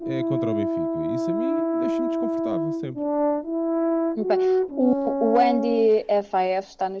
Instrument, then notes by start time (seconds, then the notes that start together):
horn
0.00 E4
2.95 D4
3.43 E4
4.19 F#4
4.69 C#4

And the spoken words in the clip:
é contra o Benfica. Isso a mim deixa-me desconfortável sempre. Bem, o, o Andy FAF está no